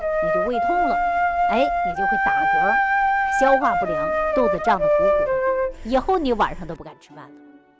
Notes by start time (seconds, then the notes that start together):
0.00 D#5
0.52 F5
1.94 G5
3.61 F5
3.84 D#5
4.32 D5
4.57 D#5
4.64 F5
4.78 D5
5.26 C5